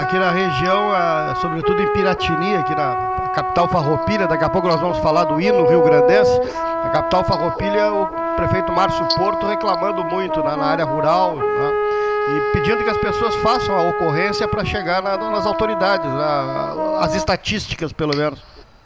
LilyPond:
\new Staff \with { instrumentName = "trombone" } { \time 4/4 \tempo 4 = 111 fis'2. gis'4 | fis'2. e'4~ | e'4 dis'4 b2 | e'2 dis'4 e'4~ |
e'2. dis'8 cis'8 | dis'4 gis'2.~ | gis'2. fis'4 | e'2. dis'4 | }